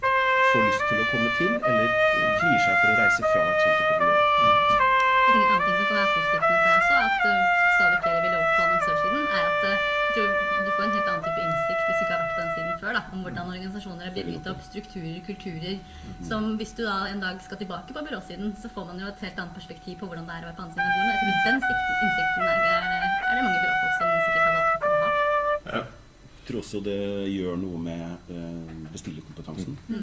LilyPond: \new Staff \with { instrumentName = "trumpet" } { \time 4/4 \tempo 4 = 75 c''4 d''4 dis''4 f''4 | dis''4 d''4 c''4 d''4 | e''8 f''16 g''16 f''4 e''4 d''4~ | d''2 e''2 |
fis''1~ | fis''1~ | fis''2 g''4 fis''4 | e''8 fis''16 g''16 fis''4 e''4 d''4 | }